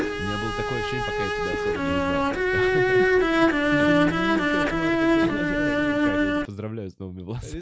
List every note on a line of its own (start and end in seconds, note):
0.00 1.75 G#4
1.75 2.34 C#4
2.34 3.21 F#4
3.21 3.50 E4
3.51 4.09 D4
4.10 4.38 E4
4.38 4.68 D4
4.70 5.28 E4
5.28 6.45 D4